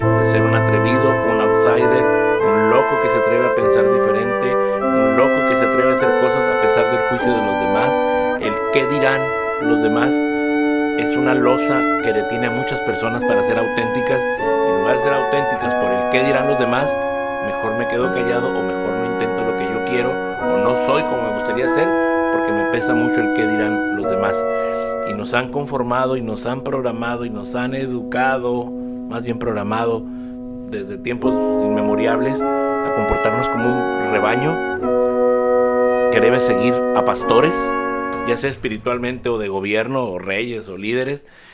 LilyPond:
<<
  \new Staff \with { instrumentName = "trumpet" } { \time 4/4 \tempo 4 = 50 a'4. b'8 c''4 d''4 | e''4 fis''4 g''4 e''4 | fis''4. e''8 fis''4 gis''4 | a''4 gis''2 fis''4~ |
fis''2 gis''4 fis''4 | e''4 dis''2.~ | dis''2. e''4 | fis''4 dis''2 cis''4 | }
  \new Staff \with { instrumentName = "horn" } { \time 4/4 e'2 a'8 c''4 b'8 | c''2 b'4 a'4~ | a'2. b'4 | cis''4 dis''4 cis''4 ais'4~ |
ais'4 b'2. | cis''4 b'2.~ | b'2 gis'2 | fis'1 | }
  \new Staff \with { instrumentName = "trombone" } { \time 4/4 c'4. d'8 e'4 g'4~ | g'4 a'4 d'4 e'4 | d'1 | cis'8 fis'4. f'4 cis'4~ |
cis'4 dis'4 e'4 fis'4~ | fis'1~ | fis'2 dis'4 cis'4~ | cis'4 b2 cis'4 | }
  \new Staff \with { instrumentName = "tuba" } { \time 4/4 a,4 a2 g4 | c'4 b8 a8 b4 cis'4 | d'2 cis'4 b4 | a4 b4 cis'4 fis4~ |
fis4 b4 e'4 dis'4 | ais4 b2.~ | b2 c'4 cis'4 | ais4 b2 ais4 | }
>>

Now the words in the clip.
de ser un atrevido, un outsider, un loco que se atreve a pensar diferente, un loco que se atreve a hacer cosas a pesar del juicio de los demás, el qué dirán los demás es una losa que detiene a muchas personas para ser auténticas y en lugar de ser auténticas por el qué dirán los demás, mejor me quedo callado o mejor no intento lo que yo quiero o no soy como me gustaría ser porque me pesa mucho el qué dirán los demás. Y nos han conformado y nos han programado y nos han educado, más bien programado desde tiempos inmemoriales a comportarnos como un rebaño que debe seguir a pastores ya sea espiritualmente o de gobierno o reyes o líderes,